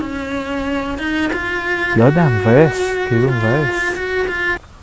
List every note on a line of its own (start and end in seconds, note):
0.00 0.98 C#4
0.98 1.30 D#4
1.33 1.98 F4
1.99 3.28 F#4
3.28 3.93 F4
3.94 4.27 F#4
4.27 4.57 F4